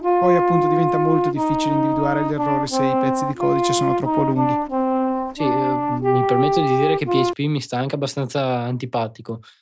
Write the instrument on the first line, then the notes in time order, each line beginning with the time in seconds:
saxophone
0.00 F4
1.32 D#4
2.34 D4
2.67 C4
3.35 F4
4.01 D#4
4.33 D4
4.66 C4
5.35 D4
6.00 G4
7.03 F4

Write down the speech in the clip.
poi appunto diventa molto difficile individuare gli errori se i pezzi di codice sono troppo lunghi. Sì, eh, mi permetto di dire che PHP mi sta anche abbastanza antipatico